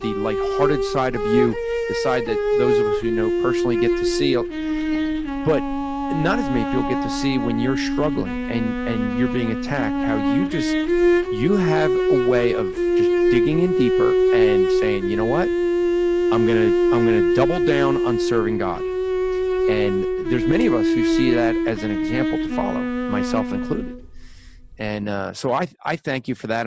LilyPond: \new Staff \with { instrumentName = "viola" } { \time 4/4 \tempo 4 = 80 g'4. gis'8 ais'4 gis'4 | f'2 dis'4 cis'4~ | cis'2. b4~ | b4 cis'4 dis'8 f'8 fis'4~ |
fis'4 f'4 fis'2 | f'1~ | f'4 fis'2 e'4~ | e'4 dis'4 b2 | }